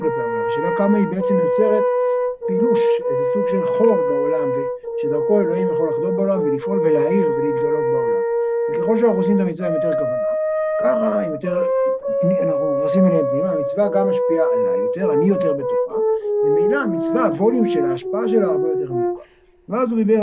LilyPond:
\new Staff \with { instrumentName = "horn" } { \time 4/4 \tempo 4 = 100 ais'2 b'2 | ais'4 b'2. | ais'2~ ais'8 a'8 ais'4~ | ais'1 |
dis''2. cis''16 c''8. | cis''2. b'4~ | b'4 a'8 cis''8 b'8 a'8 gis'4 | e'4 f'4 fis'4. f'8 | }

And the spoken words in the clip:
כלפי העולם. השאלה כמה היא בעצם יוצרת פילוש, איזה סוג של חור בעולם, ושדרכו אלוהים יכול לחדור בעולם ולפעול ולהאיר ולהתגלות בעולם. וככל שאנחנו עושים את המצווה עם יותר כוונה, ככה, יותר, אנחנו נכנסים אליהם פנימה, המצווה גם משפיעה עליי יותר, אני יותר בתוכה, וממילא המצווה, הווליום של ההשפעה שלה הרבה יותר עמוקה. ואז הוא דיבר